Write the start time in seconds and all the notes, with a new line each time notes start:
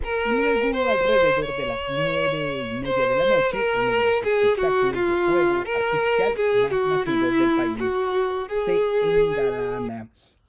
0.03 A#4
0.73 C5
1.42 C#5
2.85 C5
3.51 A#4
4.24 G#4
4.57 F#4
4.94 F4
5.65 A#4
6.35 G#4
6.71 F#4
7.06 E4
7.79 F#4
8.48 G#4